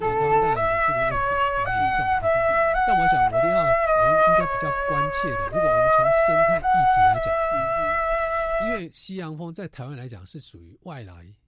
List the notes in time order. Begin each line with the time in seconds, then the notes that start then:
0.00 A4
0.55 E5
1.11 C#5
1.65 F#5
2.21 E5
2.74 F#5
3.31 E5
3.86 D#5
4.40 C#5
5.52 D#5
6.03 E5
6.62 F#5
7.14 E5